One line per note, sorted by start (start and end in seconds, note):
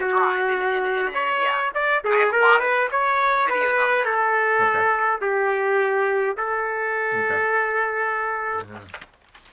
0.00 1.13 F#4
1.13 1.71 C#5
1.74 2.03 D5
2.04 2.32 G#4
2.32 2.59 A#4
2.59 2.88 B4
2.91 3.48 C#5
3.49 4.04 B4
4.04 5.19 A4
5.21 6.36 G4
6.37 8.64 A4